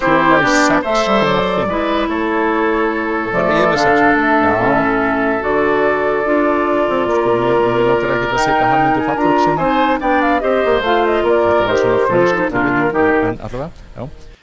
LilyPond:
<<
  \new Staff \with { instrumentName = "flute" } { \time 4/4 \tempo 4 = 144 c''4 d''4 e''4 d''4~ | d''4 cis''2. | d''4 f''4 e''2~ | e''4 d''2.~ |
d''1 | g''4. gis''8 ais''4 gis''4 | g''8 f''8 dis''4 f''8 dis''8 d''4 | c''2 ais'2 | }
  \new Staff \with { instrumentName = "oboe" } { \time 4/4 g'2 c''2 | b'4 a'2.~ | a'1~ | a'1~ |
a'4 ais'2.~ | ais'2. c''4 | d''4 c''2 ais'4~ | ais'4 a'4 f'4 g'4 | }
  \new Staff \with { instrumentName = "clarinet" } { \time 4/4 e'4 d'4 a'2 | e'1 | a4 d'2 cis'4~ | cis'4 fis'2 f'4~ |
f'1 | dis'2 f'4 dis'4 | d'4 g'4 f'2 | g'4 f'8 dis'8 d'4 dis'4 | }
  \new Staff \with { instrumentName = "bassoon" } { \time 4/4 c'4 b4 a8 g8 fis4 | gis4 a2. | f8 e8 d4 a4 a,4~ | a,4 d2 d'4~ |
d'8 c'8 ais2. | dis'2 d'4 c'4 | b4 c'8 ais8 a4 ais4 | dis4 f4 ais,4 dis4 | }
>>